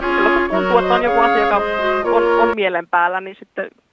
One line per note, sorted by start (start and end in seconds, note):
0.00 0.49 C#4
0.00 0.50 F4
0.00 0.49 G#4
0.00 0.77 C#5
0.50 1.02 F#3
0.50 1.01 F#4
0.50 0.76 A#4
0.76 1.01 C5
0.76 1.02 D#5
1.02 1.52 C#3
1.02 1.78 G#4
1.02 1.53 C#5
1.02 1.53 F5
1.52 2.03 G#3
1.52 2.05 C5
1.52 2.04 D#5
1.78 2.03 F#4
2.03 2.54 A#3
2.03 2.54 F4
2.03 2.54 A#4
2.03 2.54 C#5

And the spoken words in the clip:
Että silloin kun tuntuu, että on joku asia, joka on, on mielen päällä, niin sitten